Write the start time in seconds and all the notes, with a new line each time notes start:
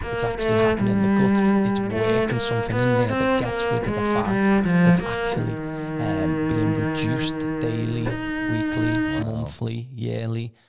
0.01 A#3
0.38 A3
0.78 G3
1.90 A3
2.31 A#3
2.71 B3
3.09 C4
3.43 A#3
3.87 G#3
4.25 G3
4.64 F3
4.99 A#3
5.36 D#3
8.09 D#4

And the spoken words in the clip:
It's actually happening in the gut. It's working something in there that gets rid of the fat that's actually um, being reduced daily, weekly, monthly, yearly.